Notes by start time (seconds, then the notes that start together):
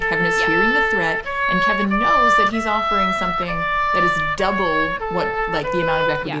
0.00 A4
1.24 C#5
1.89 D5
2.52 E5
3.47 D5
4.38 C#5
4.99 A4
5.63 B4